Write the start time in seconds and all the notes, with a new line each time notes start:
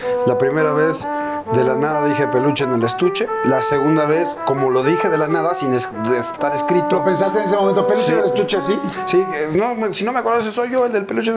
0.00 B3
0.55 C4
1.01 D4
1.45 A3
1.91 D4
2.60 E4
2.81 F#4
3.01 G4
3.27 A4
4.13 D4
4.36 E4
4.56 F#4
4.70 G4
4.82 A4
5.27 G4
5.48 F#4
5.93 E4
6.37 D4
7.60 B3
8.53 C#4
8.95 F#4